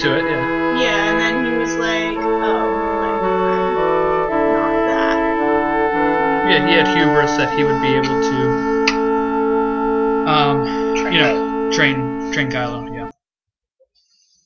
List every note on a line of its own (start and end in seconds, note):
0.00 2.15 E3
0.00 3.20 E4
0.00 2.13 G#4
0.00 2.13 B4
2.15 2.69 A3
2.15 13.11 A4
2.15 3.75 C#5
2.69 3.20 G#3
3.20 3.73 F#3
3.20 4.27 F#4
3.73 4.27 E3
3.73 4.27 D5
4.27 4.82 D3
4.27 5.88 E4
4.27 5.34 E5
4.82 5.35 C#3
5.35 5.89 D3
5.35 7.52 F#5
5.89 6.43 E3
5.89 6.16 D4
6.18 6.40 C#4
6.40 6.96 F#3
6.40 7.47 D4
6.96 7.50 D3
7.49 13.11 A3
7.49 13.11 C#4
7.49 13.11 E5